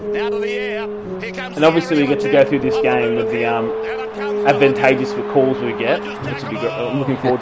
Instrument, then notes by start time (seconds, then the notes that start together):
tuba
0.00 G#3
1.04 F#3
2.06 G#3
2.60 A3
4.12 G#3
6.20 C#3